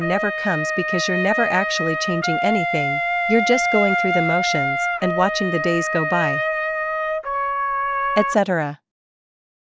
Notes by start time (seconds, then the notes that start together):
0.00 D#5
2.21 F5
5.00 D#5
7.23 C#5